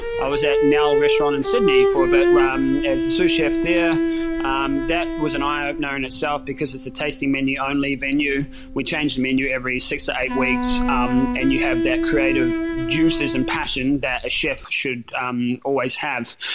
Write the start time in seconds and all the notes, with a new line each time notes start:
0.00 A#4
0.30 A4
1.43 G4
1.95 F4
2.52 E4
5.83 C4
10.27 B3
11.40 E4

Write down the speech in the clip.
I was at Nel Restaurant in Sydney for a bit um, as a sous chef there. Um, that was an eye opener in itself because it's a tasting menu only venue. We change the menu every six to eight weeks, um, and you have that creative juices and passion that a chef should um, always have.